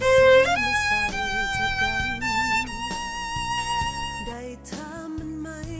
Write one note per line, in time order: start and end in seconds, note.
0.00 0.45 C5
0.45 0.55 F5
0.55 1.11 G#5
1.11 2.20 G5
2.20 2.65 A5
2.66 4.33 A#5